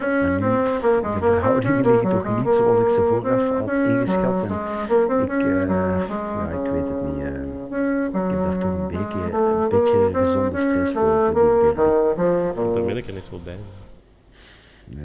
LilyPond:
\new Staff \with { instrumentName = "bassoon" } { \time 4/4 \tempo 4 = 148 cis'4 c'4 ais8 gis8 ais8 c'8 | cis'8 ais8 fis8 gis8 ais2 | c'4 cis'4 fis4 gis4 | ais8 c'8 cis'4 fis4 gis4 |
cis2. cis'4 | fis2 gis4 a4 | ais4 c'4 cis'4 a4 | ais4 dis4 f4 ais,4 | }